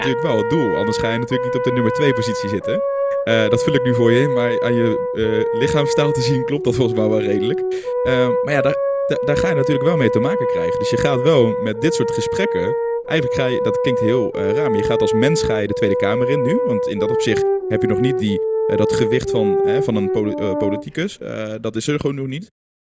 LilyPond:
\new Staff \with { instrumentName = "horn" } { \time 4/4 \tempo 4 = 92 ais'2 b'2 | cis''4 b'2. | ais'2 fis'2 | b'4 cis''4 b'2~ |
b'2 ais'2 | b'2 a'2 | b'2 a'8 g'8 fis'4 | a'4. g'4 fis'8 d'4 | }